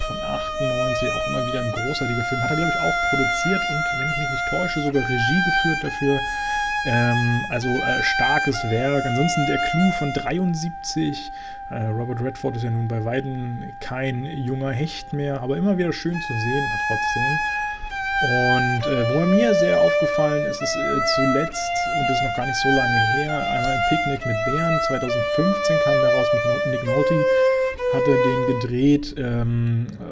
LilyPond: \new Staff \with { instrumentName = "violin" } { \time 4/4 \tempo 4 = 67 dis''2 f''2~ | f''4. g''4 gis''4.~ | gis''8 g''4 f''2 g''8~ | g''1~ |
g''2 gis''2 | g''4 d''2 e''4 | f''4 g''4 f''4 e''4 | d''2 c''4 b'4 | }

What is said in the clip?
von 98, auch immer wieder ein großartiger Film. Hat er, glaube ich, auch produziert und, wenn ich mich nicht täusche, sogar Regie geführt dafür. Ähm, also äh, starkes Werk. Ansonsten Der Clou von 73. Äh, Robert Redford ist ja nun bei Weitem kein junger Hecht mehr, aber immer wieder schön zu sehen, trotzdem. Und äh, wo mir sehr aufgefallen ist, ist äh, zuletzt, und das ist noch gar nicht so lange her, einmal ein Picknick mit Bären. 2015 kam der raus mit no Nick Nolte hat er den gedreht, ähm,